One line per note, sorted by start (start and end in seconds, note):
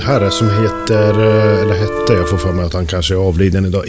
0.00 0.90 G#3
0.00 1.76 E4
0.00 0.88 B4
0.00 0.90 E5
0.88 1.77 A3
0.88 2.64 A4
0.88 1.78 C#5
1.76 2.65 D3
1.76 2.64 F4
1.76 2.66 D5